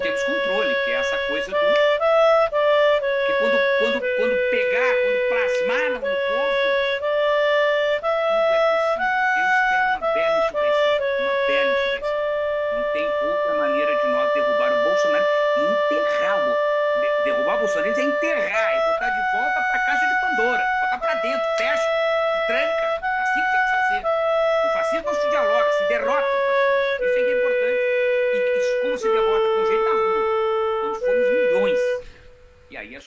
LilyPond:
\new Staff \with { instrumentName = "clarinet" } { \time 4/4 \tempo 4 = 60 cis''4. d''8 e''8 d''8 cis''4 | b'2 cis''4 d''4 | e''4 fis''4 e''8 d''8 cis''4 | d''1~ |
d''2~ d''8 e''8 fis''4~ | fis''4 e''2 fis''4 | e''4 d''4 cis''4 b'4~ | b'4 a'2 b'4 | }